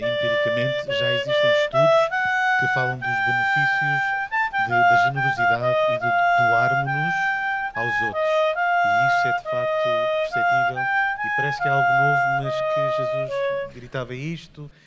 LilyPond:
\new Staff \with { instrumentName = "clarinet" } { \time 4/4 \tempo 4 = 140 d''2 cis''4 d''4 | e''4 fis''2 g''4~ | g''2 a''8 g''8 f''4 | g''8 f''8 dis''4 f''2 |
g''2 gis''4 dis''4 | f''2 dis''2 | f''4 g''4 gis''4 f''4~ | f''4 dis''2 cis''4 | }